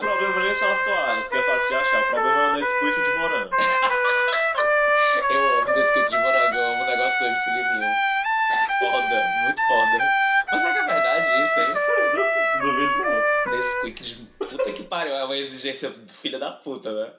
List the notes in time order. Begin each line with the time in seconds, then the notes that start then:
0.01 C5
1.30 B4
1.71 C5
2.16 A4
2.61 B4
3.51 C5
3.89 B4
4.32 E5
4.56 D5
5.21 C#5
5.66 D5
6.11 E5
6.52 F#5
7.80 G5
8.24 A5
8.68 G5
9.57 A5
9.99 G5
10.47 F#5
10.88 E5
11.74 D5
12.16 E5
12.60 C#5
13.03 D5
13.46 B4